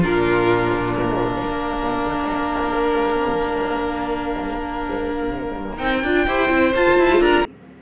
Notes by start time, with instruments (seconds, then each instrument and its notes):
0.00 cello A#2, viola D4, violin F4 A#4
0.94 violin A#4 F5
1.49 cello A#3
5.77 cello C4, viola D#4, violin G5
6.03 cello D4, viola F4
6.27 cello E4, viola G4, violin C5
6.49 cello C4, viola E4
6.75 cello F4, viola F4, violin A5
6.98 cello E4
7.20 cello D4, violin A#4 A#5